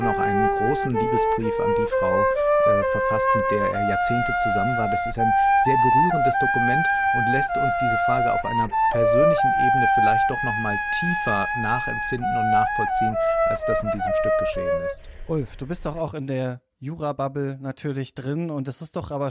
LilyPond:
\new Staff \with { instrumentName = "flute" } { \time 4/4 \tempo 4 = 128 g'2 a'4 ais'4 | c''4 d''4 c''2 | f''2. g''4 | a''4 f''8 g''2~ g''8 |
f''2 ais''8 a''8 d''4 | g''2 gis''2~ | gis''2 fis''4 gis''8 fis''8 | e''4 dis''8 e''16 fis''16 dis''4 cis''4 | }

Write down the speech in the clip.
noch einen großen Liebesbrief an die Frau äh, verfasst, mit der er Jahrzehnte zusammen war. Das ist ein sehr berührendes Dokument und lässt uns diese Frage auf einer persönlichen Ebene vielleicht doch noch mal tiefer nachempfinden und nachvollziehen, als das in diesem Stück geschehen ist. Ulf, du bist doch auch in der Jura-Bubble natürlich drin und es ist doch aber